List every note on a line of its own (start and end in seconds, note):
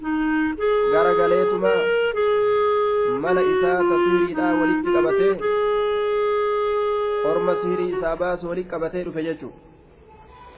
0.00 0.54 D#4
0.57 1.60 G#4
1.60 2.13 A#4
2.13 3.20 G#4
3.23 3.76 F#4
3.76 4.29 F4
4.30 4.82 D#4
4.82 5.07 F4
5.07 5.34 G4
5.39 7.89 G#4
7.89 8.02 F#4